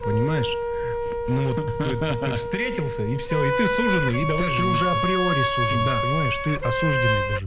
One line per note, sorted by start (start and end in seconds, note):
0.00 3.29 A#4
3.29 4.11 B4
4.12 6.59 C#5
6.61 7.39 C5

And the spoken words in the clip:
понимаешь? Ну вот ты, ты- ты встретился, и все, и ты суженый, и давай Ты, ты уже априори сужен, Да. понимаешь? Ты осужденный даже